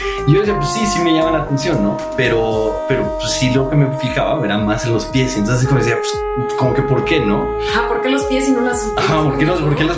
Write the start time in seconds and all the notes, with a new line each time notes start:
0.00 G4
0.47 F4
1.47 D#4
5.63 G#4